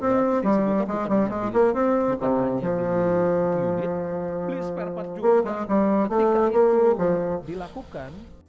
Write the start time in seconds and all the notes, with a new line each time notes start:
0.00 C4
0.43 G3
0.87 G#3
1.08 G3
1.29 G#3
1.53 A#3
1.73 C4
2.19 C3
2.61 F3
5.21 A#3
5.44 G#3
5.68 G3
6.08 A3
6.52 A#3
6.98 F3